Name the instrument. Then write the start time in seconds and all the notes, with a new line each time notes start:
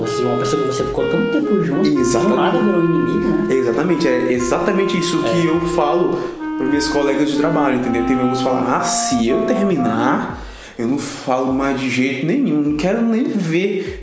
clarinet
0.00 G#4
0.95 A#4
1.42 G#4
1.70 F#4
1.92 F4
3.84 E4
4.36 F4
6.35 D#4
7.31 D4
7.80 C4
8.75 A#3
9.25 A3
9.73 A#3
9.94 D4